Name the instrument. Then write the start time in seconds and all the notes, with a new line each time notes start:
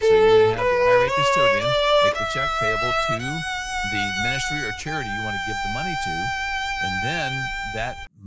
violin
0.01 A4
0.57 B4
1.07 C#5
1.59 D5
2.15 E5
3.19 F#5
4.85 G5